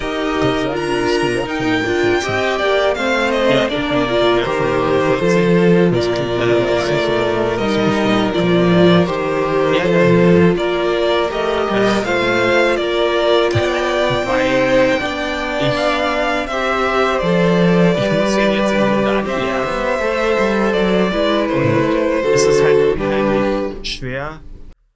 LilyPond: <<
  \new Staff \with { instrumentName = "violin" } { \time 4/4 \tempo 4 = 81 dis''4 ais''4 g''2 | f''8 dis''8 d''4 c''2 | d''2~ d''16 dis''4 d''8.~ | d''16 c''2 d''4 dis''8.~ |
dis''16 f''4 d''4 g''4.~ g''16~ | g''4~ g''16 f''4 e''4 d''8.~ | d''2 e''2 | d''4 c''2 b'4 | }
  \new Staff \with { instrumentName = "violin" } { \time 4/4 ais'2. dis''8 d''8 | c''4 ais'2 a'4 | ais'1~ | ais'4~ ais'16 a'4 ais'4.~ ais'16~ |
ais'16 c''4 ais'4 d''4 c''8.~ | c''16 d''2 c''4.~ c''16~ | c''16 b'4.~ b'16 c''2~ | c''8 b'4. a'4 g'4 | }
  \new Staff \with { instrumentName = "viola" } { \time 4/4 g'4 f'4 dis'8 f'8 g'4 | c'4 d'8 f'8 g'4 f'4~ | f'2~ f'16 dis'4 f'8.~ | f'16 g'4 f'2 g'8.~ |
g'16 f'2. dis'8.~ | dis'16 d'2 g'4 a'8.~ | a'16 g'2~ g'8. a'4~ | a'8 e'4. fis'4 d'4 | }
  \new Staff \with { instrumentName = "cello" } { \time 4/4 dis'4 d'4 dis'8 d'8 c'8 ais8 | a4 ais4 dis4 f4 | ais,4 ais16 a4 g4 f8.~ | f16 dis4 f4 ais4 a8 g16~ |
g16 a4 ais4 b4 c'8.~ | c'16 b2 c'4 f8.~ | f16 g4.~ g16 c'8 b8 a8 g8 | fis8 gis8 a4 d4 g4 | }
>>